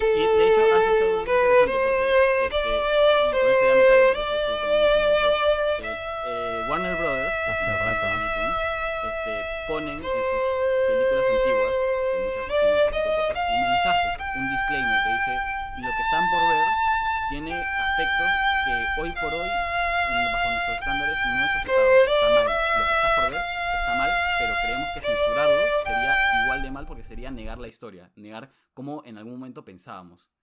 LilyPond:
\new Staff \with { instrumentName = "violin" } { \time 4/4 \tempo 4 = 72 a'4. b'8 c''4 d''4 | c''4 d''2 e''4~ | e''1 | c''2. d''8 dis''8 |
f''4 g''2 a''4~ | a''4 g''2 f''4~ | f''4 g''4 c''8 d''8 e''4 | f''2 d''4 g''4 | }